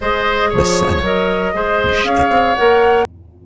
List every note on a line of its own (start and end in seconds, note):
0.00 0.52 G#3
0.00 1.03 G#4
0.00 0.49 C5
0.00 0.52 D#5
0.49 1.01 F3
0.49 1.52 C#5
0.49 1.03 C#5
1.01 1.53 F#3
1.01 1.54 A#4
1.01 2.04 D#5
1.54 2.03 G#3
1.54 2.56 G#4
1.54 2.06 C5
2.03 2.29 C#4
2.03 3.05 C#5
2.03 2.55 F5
2.29 2.54 C4
2.55 3.05 A#3
2.55 3.05 A#4
2.55 3.05 F#5